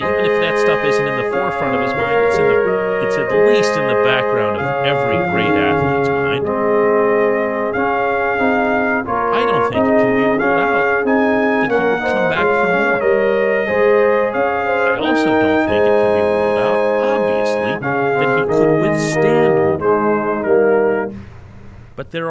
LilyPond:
<<
  \new Staff \with { instrumentName = "trumpet" } { \time 4/4 \tempo 4 = 91 dis''2 f''2 | dis''2. f''4~ | f''4.~ f''16 dis''2 f''16~ | f''4.~ f''16 cis''4 dis''4 f''16~ |
f''8. gis''4 fis''4 f''4 dis''16~ | dis''4.~ dis''16 f''4 g''4 gis''16~ | gis''2. f''4 | dis''2 c''4 ais'4 | }
  \new Staff \with { instrumentName = "horn" } { \time 4/4 c''2 cis''2~ | cis''4 c''2 cis''4 | gis'1~ | gis'4.~ gis'16 ais'4 gis'4~ gis'16~ |
gis'4.~ gis'16 ais'8 c''8 cis''4~ cis''16~ | cis''8. c''4 cis''8 c''8 ais'4 c''16~ | c''2. gis'4~ | gis'4 g'4 dis'2 | }
  \new Staff \with { instrumentName = "trombone" } { \time 4/4 gis'2. ais'4~ | ais'4 gis'2. | cis'4.~ cis'16 c'2 cis'16~ | cis'8. dis'4 f'4 dis'4 cis'16~ |
cis'8. dis'4 cis'8 dis'8 f'8 cis'8 ais'16~ | ais'8. gis'2 dis'4~ dis'16~ | dis'2. cis'8 c'8 | ais8 gis8 ais4 gis4 ais4 | }
  \new Staff \with { instrumentName = "tuba" } { \time 4/4 gis2 cis'8 c'8 ais8 gis8 | fis4 gis2 cis8. f16~ | f16 dis8 cis4 gis2 cis'16~ | cis'8. c'4 ais4 c'4 cis'16~ |
cis'8. c'4 ais4 gis4 g16~ | g8. gis4 cis'4 dis'4 gis16~ | gis2. cis4 | dis2 gis4 g4 | }
>>